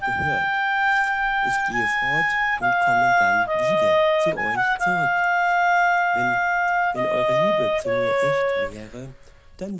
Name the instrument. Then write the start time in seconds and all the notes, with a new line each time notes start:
clarinet
0.00 G5
1.72 G#5
2.60 F5
3.46 D#5
4.35 G#5
4.56 F#5
4.79 F5
6.94 D#5
7.84 C#5